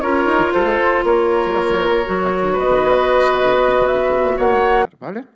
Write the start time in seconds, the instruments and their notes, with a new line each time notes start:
0.00 bassoon C#4, clarinet F4, oboe A#4, flute C#5
0.25 bassoon D#4
0.50 bassoon F4, oboe A4, flute C5
1.04 bassoon A#3, oboe A#4, flute C#5
2.04 bassoon F#3, clarinet F#4
2.52 oboe B4, flute D#5
2.59 bassoon B3
3.86 flute E5
4.37 bassoon A#3, oboe C#5, flute F#5